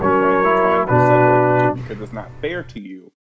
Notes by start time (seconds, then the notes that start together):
0.00 F#3 C#4 A#4 C#5
0.43 E4
0.86 B2 D4 F#4 B4